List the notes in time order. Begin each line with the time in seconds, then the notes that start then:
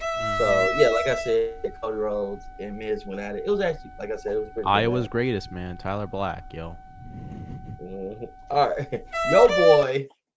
0.00 E5
1.38 F#5
9.13 E5
9.49 D5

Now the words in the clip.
Mhm. So yeah, like I said, Cody Rhodes and Miz went at it. It was actually, like I said, it was pretty. Iowa's match. greatest man, Tyler Black, yo. Mhm. All right, yo boy,